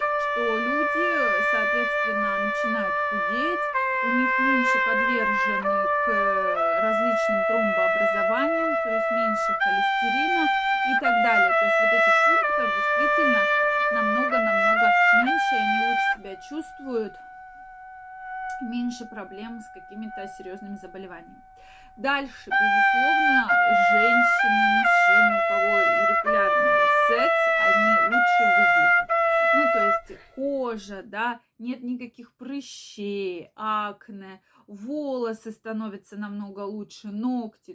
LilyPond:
\new Staff \with { instrumentName = "trumpet" } { \time 4/4 \tempo 4 = 64 d''1 | c''2 d''4 e''4~ | e''2~ e''16 g''4. f''16~ | f''16 e''4 d''2 e''8 f''16~ |
f''16 g''4 fis''2~ fis''8.~ | fis''1 | g''4 f''4 g''8 f''8 e''4 | d''4 e''4 f''4 e''4 | }